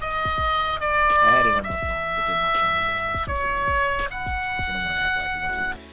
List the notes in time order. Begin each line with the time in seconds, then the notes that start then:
0.00 D#5
0.80 D5
1.63 E5
3.27 C#5
4.10 F#5